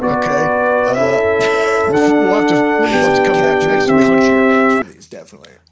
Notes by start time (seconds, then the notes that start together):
0.00 B3 F#4 B4 D5
0.94 C#4 E4 A4 E5
1.92 D4 F#5
2.90 B3 G4 G5
3.85 C4 E5